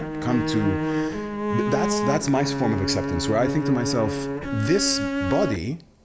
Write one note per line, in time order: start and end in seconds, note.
0.00 1.11 D#3
1.12 2.20 G#3
2.20 4.42 C#3
4.43 5.55 C#4